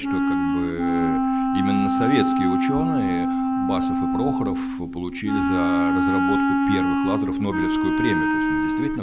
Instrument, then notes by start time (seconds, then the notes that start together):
clarinet
0.00 C#4
0.74 C4
5.23 C#4
7.48 D#4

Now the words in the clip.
что как бы именно советские ученые, Басов и Прохоров, получили за разработку первых лазеров Нобелевскую премию, то есть мы действительно